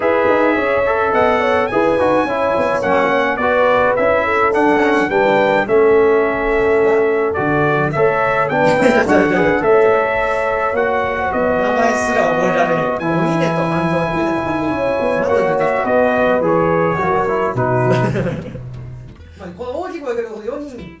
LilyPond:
<<
  \new Staff \with { instrumentName = "trumpet" } { \time 4/4 \tempo 4 = 106 e''2 fis''4 gis''4~ | gis''4 fis''4 d''4 e''4 | fis''4 g''4 e''2~ | e''4 d''4 e''4 g''4 |
fis''4 e''2 fis''4 | dis''2. gis''4~ | gis''2. fis''8 e''8 | dis''4 cis''2 b'4 | }
  \new Staff \with { instrumentName = "horn" } { \time 4/4 b'4 cis''4 dis''8 cis''8 b'4 | cis''2 b'4. a'8~ | a'4 b'4 a'2~ | a'2 cis''4 b'4 |
a'8 b'8 cis''2. | b'1~ | b'2 cis''2 | b'2 ais'4 fis'4 | }
  \new Staff \with { instrumentName = "trombone" } { \time 4/4 gis'4. a'4. gis'8 fis'8 | e'4 cis'4 fis'4 e'4 | d'8 cis'8 d'4 cis'2~ | cis'4 fis'4 a'4 d'8 e'8 |
fis'8 gis'8 a'2 fis'4~ | fis'2. e'4~ | e'2. fis'4~ | fis'4 gis'4 fis'8 e'8 dis'4 | }
  \new Staff \with { instrumentName = "tuba" } { \time 4/4 e'8 dis'8 cis'4 b4 e'8 dis'8 | cis'8 b8 ais4 b4 cis'4 | d'4 g4 a2~ | a4 d4 a4 b8 cis'8 |
d'4 a2 ais4 | b2. e4~ | e4 e'8 dis'8 cis'8 b8 ais4 | b4 e4 fis4 b,4 | }
>>